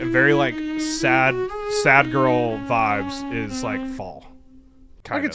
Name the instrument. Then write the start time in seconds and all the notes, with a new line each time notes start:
viola
0.00 E4
0.50 D#4
0.98 E4
1.26 F#4
1.49 G#4
1.97 D#4
2.49 C#4
3.48 C4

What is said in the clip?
and very like sad sad girl vibes is like fall. I could of.